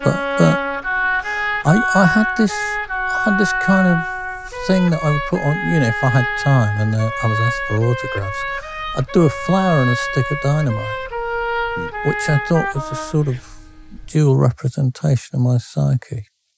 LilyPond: \new Staff \with { instrumentName = "oboe" } { \time 4/4 \tempo 4 = 146 cis'2 fis'4 gis'4 | fis'2 gis'4 fis'4~ | fis'2. b'4 | cis''4 gis'2.~ |
gis'4 cis''2 c''4 | cis''4 dis''4 cis''2~ | cis''2 c''4 ais'4~ | ais'4 gis'4. g'8 dis'4 | }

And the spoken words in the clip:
But but I I had this I had this kind of thing that I would put on. You know, if I had time and uh, I was asked for autographs, I'd do a flower and a stick of dynamite, Hmm. which I thought was a sort of dual representation of my psyche.